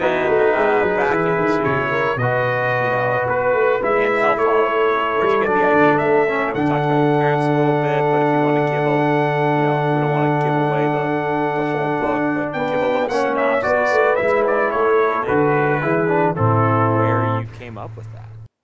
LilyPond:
<<
  \new Staff \with { instrumentName = "trumpet" } { \time 4/4 \tempo 4 = 110 b'2. cis''4 | dis''2 b'4 e''4 | cis''2 d''4 e''4 | fis''1~ |
fis''1~ | fis''2. g''4 | fis''8 e''8 d''4 e''8 d''8 cis''4 | b'2 a'2 | }
  \new Staff \with { instrumentName = "horn" } { \time 4/4 fis'4 gis'2~ gis'8 ais'8 | b'1 | a'1~ | a'1~ |
a'1~ | a'2. b'4 | cis''4 b'2 a'4~ | a'4 gis'4 e'2 | }
  \new Staff \with { instrumentName = "trombone" } { \time 4/4 dis'2 e'2 | fis'2. e'4~ | e'2 d'4. cis'8 | d'1~ |
d'1~ | d'1 | cis'4 fis'4 e'2 | fis'4 e'8 d'8 c'2 | }
  \new Staff \with { instrumentName = "tuba" } { \time 4/4 b8 a8 gis8 fis8 e8 dis8 cis4 | b,2 b8 a8 gis4 | a4. g8 fis8 d8 a4 | d1~ |
d1~ | d2 d'4 b4 | ais4 b8 a8 gis4 a4 | d4 e4 a,2 | }
>>